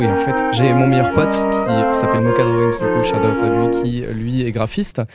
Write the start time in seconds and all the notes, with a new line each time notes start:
0.00 A#3 C#4 A#4 G5
0.27 C4 D#4
0.56 C#4 F4 G#4 F5
0.83 C#4 F4
1.11 G3 A#4 D#5
1.65 A3 C4 C5 F5
1.92 D#5
2.22 A#3 F4 C#5
2.51 A#4
2.78 F3 D#4 A4 C5
3.06 C#4 A#4
3.34 A#2 F4